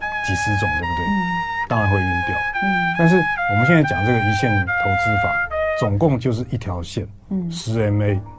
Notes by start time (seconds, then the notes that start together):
0.00 G#5
0.82 A#5
1.70 G#5
2.53 G5
2.94 G#5
3.37 F5
3.83 G5
4.66 F5
5.50 D#5